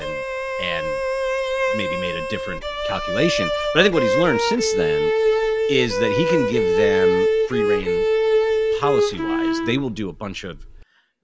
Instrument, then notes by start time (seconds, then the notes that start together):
violin
0.00 C5
2.61 D5
3.93 C5
4.24 A#4
4.57 A4
5.88 B4
6.52 A4
7.50 G#4
7.84 A4
8.80 G#4
9.17 E4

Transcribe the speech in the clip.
and and maybe made a different calculation. But I think what he's learned since then is that he can give them free reign policy wise. They will do a bunch of